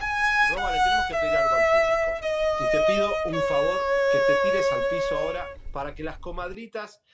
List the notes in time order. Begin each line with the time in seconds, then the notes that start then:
0.00 G#5
0.57 F#5
1.12 E5
2.21 D#5
3.32 C#5